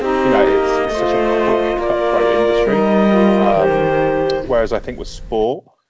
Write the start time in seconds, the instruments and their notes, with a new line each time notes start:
0.00 cello C4, saxophone D#4, viola G4, clarinet D#5
0.49 cello A#3
0.88 cello A3, saxophone F4, viola C5
1.77 cello A#3, viola A#4, clarinet D5
2.65 cello G3, saxophone D#4, clarinet D#5
3.09 saxophone F4
3.55 cello D#3, saxophone G4, clarinet C5